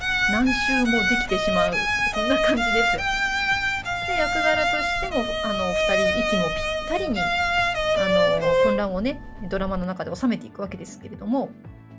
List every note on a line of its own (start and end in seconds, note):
0.00 0.43 F#5
0.45 0.85 G#5
0.85 1.27 F#5
1.28 1.71 D#5
1.72 2.13 G#5
2.13 2.56 D#5
2.56 2.97 F5
2.97 3.82 G5
3.84 5.10 F5
5.10 7.13 D#5
7.15 7.74 F5
7.74 7.96 D#5
7.96 8.38 D5
8.41 8.83 C5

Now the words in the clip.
何周もできてしまうそんな感じです。で役柄としてもあの二人息もぴったりにあの混乱をねドラマの中で収めていくわけですけれども、